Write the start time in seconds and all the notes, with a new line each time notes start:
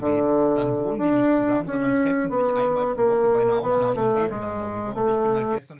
0.00 D3
0.97 D4
1.66 C#4
2.29 B3
2.96 A#3
3.62 B3
3.95 A3
4.29 G#3
4.94 A3